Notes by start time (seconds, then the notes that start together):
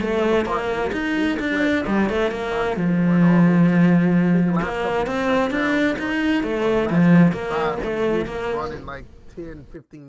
0.00 A3
0.45 A#3
0.92 D#4
1.39 D4
1.86 G3
2.09 A3
2.31 A#3
2.76 F3
4.61 A#3
5.06 C4
5.50 D4
5.98 D#4
6.43 A3
6.90 F3
7.32 A#3
7.83 A3
8.25 A#3